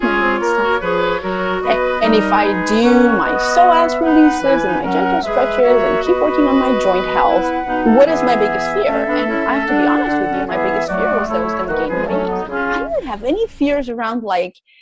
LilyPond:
<<
  \new Staff \with { instrumentName = "flute" } { \time 4/4 \tempo 4 = 149 cis''1 | dis''2 b'4 cis''4 | dis''4. e''8 fis''4 gis''4 | fis''4 e''2 dis''4~ |
dis''2 fis''2 | e''1 | fis''2 e''4 d''4 | cis''4 b'4 a'4 gis'4 | }
  \new Staff \with { instrumentName = "oboe" } { \time 4/4 gis'4 ais'4 b'4 ais'4 | b'4 ais'4 gis'4 fis'4~ | fis'2 b'2 | ais'4 b'4 cis''4 b'4~ |
b'2.~ b'8 a'8 | gis'2 a'2~ | a'2 gis'4 fis'4 | e'4 fis'8 gis'8 cis'8 dis'8 f'4 | }
  \new Staff \with { instrumentName = "clarinet" } { \time 4/4 f'4. fis'8 gis'4 fis'4~ | fis'4 dis'2 cis'4 | b2 dis'4 e'8 dis'8 | cis'4 gis'4 fis'2~ |
fis'2 e'4 dis'4 | b2 cis'8 d'8 e'8 cis'8 | d'4. cis'8 b4 a4~ | a4. gis8 a8 b8 cis'4 | }
  \new Staff \with { instrumentName = "bassoon" } { \time 4/4 cis'8 c'8 ais4 f4 fis4 | b4 g4 gis4 ais4 | b2. e4 | fis4 gis4 ais4 b4~ |
b2. b,4 | e2 a8 b8 cis'8 a8 | d'4 d4 e4 fis8 gis8 | a4 dis8 f8 fis4 cis4 | }
>>